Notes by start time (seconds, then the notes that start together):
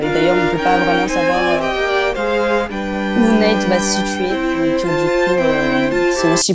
0.00 D4 F4 A#4 F5
0.54 C#4 D#4 G5
1.07 C4 C5 G#5
1.33 F4 D5
1.59 G4 D#5 G5
1.75 A#3
1.88 D5
2.13 G#3 G#4 C5 F5
2.69 G3 D4 B4 G5
4.28 C4 E4 C5
4.82 F4 A5
5.37 C4 E4 G5
5.90 F4 A5
6.15 E4 G4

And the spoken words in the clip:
et d'ailleurs, on ne peut pas vraiment savoir euh, où Nate va se situer. Donc, euh, du coup, c'est aussi